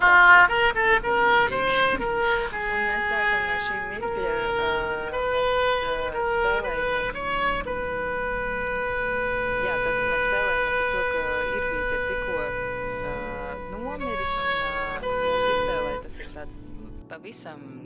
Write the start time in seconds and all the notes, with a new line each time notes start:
0.00 F4
0.48 A#4
0.75 A4
1.03 A#4
1.50 C5
1.99 A#4
2.52 G#4
4.00 A#4
5.12 B4
6.13 A#4
6.62 B4
7.14 C#5
7.65 B4
13.99 C#5
15.02 B4